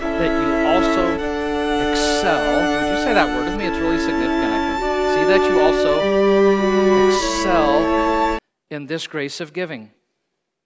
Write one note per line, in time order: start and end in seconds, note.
0.00 1.19 C#4
0.00 1.19 E4
0.00 4.81 A4
0.00 1.18 E5
1.18 3.59 D4
1.18 3.58 F#5
3.58 4.80 C#4
3.58 4.78 E4
3.58 5.98 A5
4.78 6.01 D4
4.78 5.98 F#4
4.78 7.21 D5
5.99 7.20 G3
5.99 6.59 G4
5.99 7.79 B5
6.59 7.19 F#4
7.19 8.39 A3
7.19 8.39 E4
7.19 8.39 C#5
7.82 8.39 A5